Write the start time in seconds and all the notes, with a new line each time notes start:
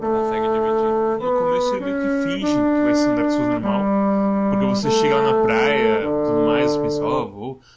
0.00 A3
1.19 B3
1.79 C#4
2.41 D4
3.62 G3
4.82 A3
6.01 D3